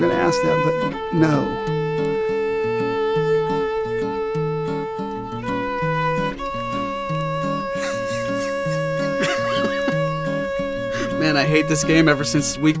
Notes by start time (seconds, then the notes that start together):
0.00 B4
0.93 A4
5.42 B4
6.38 C#5